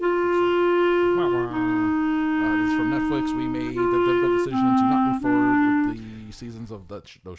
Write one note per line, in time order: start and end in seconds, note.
0.00 1.48 F4
1.48 3.71 D#4
3.74 4.48 F4
4.48 5.20 C4
5.20 5.94 D4